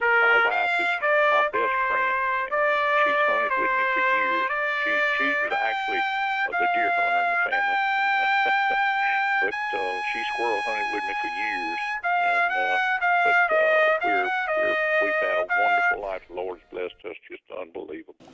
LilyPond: \new Staff \with { instrumentName = "trumpet" } { \time 4/4 \tempo 4 = 120 ais'4 f''4 d''4 c''4~ | c''4 d''2 c''4~ | c''4 d''2 g''4~ | g''4 f''2 g''4~ |
g''2. gis''4~ | gis''1 | f''4 fis''4 f''4 dis''4 | f''8 fis''8 dis''2 f''4 | }